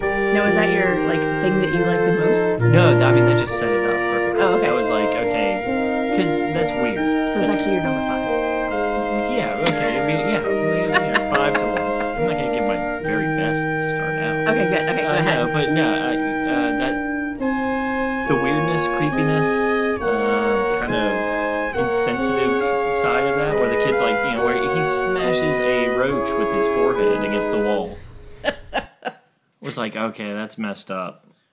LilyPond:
<<
  \new Staff \with { instrumentName = "trumpet" } { \time 4/4 \tempo 4 = 69 d''4 c''2 ais'4 | d''4 f''2. | g''2 f''2 | dis''8 f''2~ f''8 g''4~ |
g''1 | gis''2. fis''4 | gis''4 fis''4 f''4 dis''8 f''8 | fis''4 dis''4 cis''4 b'4 | }
  \new Staff \with { instrumentName = "viola" } { \time 4/4 ais'2 a'4 f'4 | ais'4 c''4 ais'2~ | ais'4 c''2 ais'4~ | ais'4 c''4 ais'2~ |
ais'1 | c''4 cis''4 dis''4 cis''4 | c''4 cis''2 b'4 | cis''4 b'4 gis'2 | }
  \new Staff \with { instrumentName = "horn" } { \time 4/4 g'2 f'8 dis'8 d'4 | f'4. dis'8 d'8 dis'8 f'8 d'8 | dis'2. d'4 | dis'2 d'4 dis'4~ |
dis'1~ | dis'4 f'4 gis'4 ais'4 | dis'4 ais'8 gis'2~ gis'8 | fis'2 e'4 dis'4 | }
  \new Staff \with { instrumentName = "tuba" } { \time 4/4 g8 f8 dis4 f4 ais,4 | ais4 a4 ais8 c'8 d'8 ais8 | dis'8 d'8 c'8 ais8 gis2 | g4 gis4 ais4 dis4~ |
dis2 dis'4 d'4 | c'4 ais4 c'4 ais4 | gis4 ais8 c'8 cis'4 gis4 | ais4 b4 cis'4 gis4 | }
>>